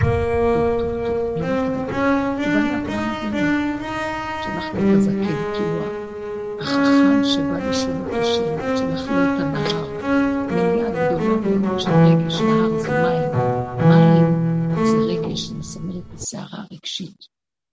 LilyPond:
\new Staff \with { instrumentName = "double bass" } { \time 4/4 \tempo 4 = 126 ais2. c'4 | cis'4 d'4 dis'4 d'4 | dis'2 g4 gis4~ | gis2 cis'2 |
c'4 ais4 c'4 cis'4 | gis4 cis'4 ais4 b8 a8 | g8 fis8 e4 a4 b4 | b,4 e2 a4 | }